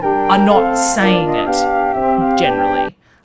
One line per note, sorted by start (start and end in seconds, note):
0.00 0.49 G3
0.00 0.48 D4
0.00 0.47 A#4
0.00 0.49 G5
0.47 0.98 A3
0.47 0.98 C4
0.47 0.96 A4
0.47 0.96 F5
0.96 1.46 A#3
0.96 1.95 D4
0.96 1.46 F4
0.96 1.21 D5
1.25 1.45 D#5
1.45 1.94 B3
1.45 2.88 G4
1.45 1.93 F5
1.93 2.43 C4
1.93 2.44 C4
1.93 2.18 E5
2.19 2.43 F5
2.43 2.88 B3
2.43 2.88 D4
2.43 2.88 G5